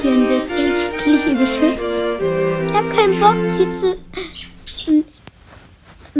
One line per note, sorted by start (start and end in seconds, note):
0.00 0.47 C4
0.00 0.48 D#4
0.00 0.46 G4
0.00 0.43 D#5
0.48 0.90 D4
0.48 0.91 F4
0.48 1.34 A#4
0.48 0.91 F5
0.90 1.32 D#4
0.90 1.13 D#4
0.90 1.34 G5
1.13 1.34 D4
1.32 1.75 A3
1.32 1.76 C4
1.32 1.77 C5
1.32 1.55 F5
1.55 1.77 D#5
1.76 2.18 A#3
1.76 2.19 A#3
1.76 2.18 F4
1.76 2.20 D5
2.18 3.04 E3
2.18 2.59 G3
2.18 3.04 G4
2.18 2.62 C5
2.59 3.88 C4
2.59 3.06 A#4
3.04 3.90 F3
3.04 3.92 F4
3.04 3.92 A4